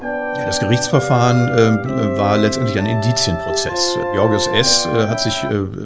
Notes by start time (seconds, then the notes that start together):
0.00 B3 D4 D5 G5
0.92 G4 F5
1.84 C4 C5 E5
2.76 C#4 E5 A5
3.47 G4
3.67 F4 C5
4.61 B3 D5 G5
5.06 C#4 E4 E5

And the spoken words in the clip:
Ja, das Gerichtsverfahren äh, war letztendlich ein Indizienprozess. Georgios S. Äh, hat sich äh,